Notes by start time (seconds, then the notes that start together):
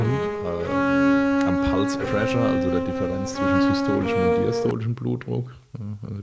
0.00 G#3
0.66 C#4
2.03 C4
3.34 C#4
4.02 A#3